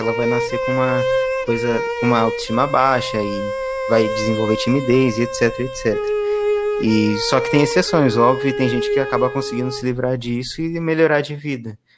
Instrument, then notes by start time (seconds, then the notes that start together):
violin
0.00 A#4
0.48 C5
1.45 A#4
2.45 C5
5.90 G#4
6.86 A#4
7.86 G#4